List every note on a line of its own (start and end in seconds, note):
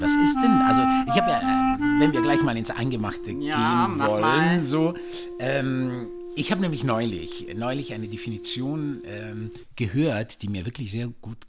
0.00 0.33 D4
0.33 1.05 C4
1.06 1.41 A#3
1.41 1.76 C4
1.77 2.12 D4
2.12 2.47 E4
2.47 9.61 F4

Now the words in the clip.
Was ist denn, also ich habe ja, äh, wenn wir gleich mal ins Eingemachte Ja, gehen wollen, mal. so, ähm, ich habe nämlich neulich, neulich eine Definition ähm, gehört, die mir wirklich sehr gut